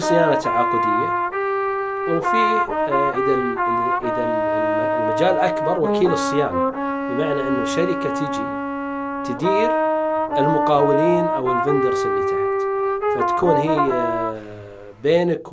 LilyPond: \new Staff \with { instrumentName = "trombone" } { \time 4/4 \tempo 4 = 134 dis'4 f'2 g'4~ | g'4 f'4 dis'8 f'8 g'4 | f'4 dis'2.~ | dis'4 gis8 cis'4 c'8 cis'4~ |
cis'1~ | cis'4 dis'2 d'4 | dis'4. f'8 g'2~ | g'4 gis'8 f'8 d'8 dis'16 f'16 e'4 | }